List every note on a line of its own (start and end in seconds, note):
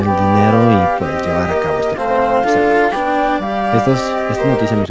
0.00 1.94 G4
0.00 0.97 D5
0.00 0.51 G5
0.06 0.98 B3
0.51 1.00 F5
0.98 1.46 C4
0.98 1.95 D#5
0.98 1.96 D#5
1.47 1.96 A#3
1.95 2.43 A3
1.95 2.43 C4
1.95 2.44 C5
1.95 2.91 F5
2.43 2.92 D4
2.43 2.92 F4
2.43 2.91 A4
2.91 3.39 B3
2.91 3.42 D4
2.91 4.36 D5
2.91 3.39 G5
3.39 3.87 G3
3.39 4.86 G4
3.39 3.89 F5
3.89 4.37 C4
3.89 4.86 D#5
4.36 4.86 A#3
4.36 4.59 C5
4.59 4.83 A#4